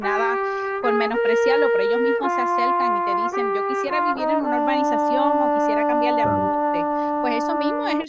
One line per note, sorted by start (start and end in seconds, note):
0.02 0.83 G4
0.83 1.10 G#4
1.13 2.22 A#4
2.22 3.32 F4
3.32 3.88 G4
3.88 4.16 F4
4.17 4.43 D#4
4.43 8.04 D4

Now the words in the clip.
nada por menospreciarlo, pero ellos mismos se acercan y te dicen, yo quisiera vivir en una urbanización o quisiera cambiar de ambiente. Pues eso mismo es el